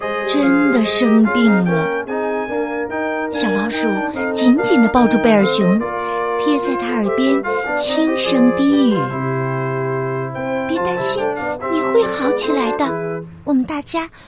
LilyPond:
<<
  \new Staff \with { instrumentName = "trumpet" } { \time 4/4 \tempo 4 = 145 dis''4 f''4 dis''4 f''4 | g''4 gis''2 g''4 | gis''4 g''4 f''8 dis''8 f''4 | g''4 f''8 dis''8 d''2 |
c''4 e''4 f''4 dis''4 | d''4. c''2~ c''8~ | c''4 g''4 a''4 g''8 f''8 | e''4 d''4 c''4 b'4 | }
  \new Staff \with { instrumentName = "horn" } { \time 4/4 c''2~ c''8 ais'8 gis'4 | ais'4 gis'4 ais'2~ | ais'2 a'4 ais'4~ | ais'4 c''4 ais'2~ |
ais'8 a'8 c''8 b'8 c''8 d''4 c''8~ | c''4 b'4 g'2~ | g'4 c''2~ c''8 d''8 | g'4 a'8 b'8 e'8 fis'8 gis'4 | }
  \new Staff \with { instrumentName = "trombone" } { \time 4/4 gis'2~ gis'8 g'8 f'8 dis'8 | cis'4 dis'4 ais4 dis'4 | ais4 dis'8 d'8 dis'4 d'4 | dis'4 c'4 f'2~ |
f'4 g'4 f'8 d'8 dis'8 g'8 | gis'4 g'8 f'8 e'2~ | e'2 f'8 e'8 d'4 | c'4. b8 c'8 d'8 e'4 | }
  \new Staff \with { instrumentName = "tuba" } { \time 4/4 gis8 g8 f8 g8 gis4 cis'8 c'8 | ais4 c'4 d'4 dis'4 | d'4 dis'4 c'4 ais4 | dis4 a4 ais2 |
f'4 a8 g8 a8 b8 c'4 | f4 g4 c2~ | c4 c'4 f8 g8 a8 b8 | c'4 fis8 gis8 a4 e4 | }
>>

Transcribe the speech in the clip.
真的生病了。小老鼠紧紧的抱住贝尔熊，贴在他耳边轻声低语：“别担心，你会好起来的。我们大家